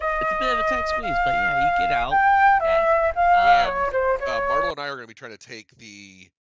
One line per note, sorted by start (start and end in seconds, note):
0.00 1.02 D#5
1.02 2.07 F5
2.10 2.60 G5
2.60 3.12 E5
3.15 3.64 F5
3.64 3.90 C#5
3.92 4.18 C5
4.20 4.71 C#5